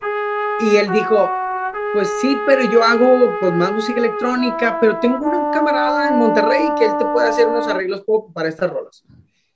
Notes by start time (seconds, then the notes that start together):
0.02 G#4
0.87 F#4
1.74 G#4
4.35 E4
5.22 D4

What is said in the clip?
Y él dijo, pues sí, pero yo hago pues, más música electrónica, pero tengo una camarada en Monterrey que él te puede hacer unos arreglos pop para estas rolas.